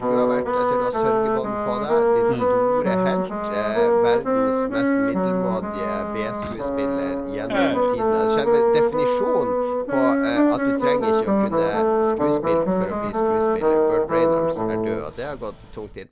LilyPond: \new Staff \with { instrumentName = "bassoon" } { \time 4/4 \tempo 4 = 128 b,4 b4 a4 gis4 | ais4 b4 fis4 gis4 | ais4 c'4 cis'4 fis4 | gis2 cis2 |
cis'8 b8 a4 ais4 b4~ | b4 cis'4 d'8 cis'8 b8 a8 | g8 e8 a4 d8 e8 fis8 gis8 | a4 dis4 e4 a,4 | }